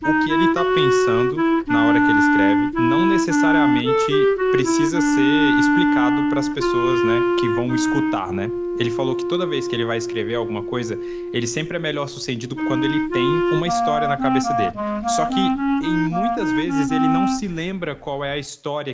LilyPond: \new Staff \with { instrumentName = "clarinet" } { \time 4/4 \tempo 4 = 110 dis'8 e'8 fis'4. e'8 d'4~ | d'4 e'4 d'4 a'8 g'8 | fis'8 e'8 d'2. | f'2 dis'4 f'4~ |
f'1~ | f'2. dis'4 | f'4 ais4 c'8 ais8 gis8 ais8 | c'8 cis'8 dis'8 ais8 dis'8 cis'8 c'4 | }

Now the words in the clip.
o que ele está pensando na hora que ele escreve não necessariamente precisa ser explicado para as pessoas, né, que vão escutar, né? Ele falou que toda vez que ele vai escrever alguma coisa, ele sempre é melhor sucedido quando ele tem uma história na cabeça dele. Só que em muitas vezes ele não se lembra qual é a história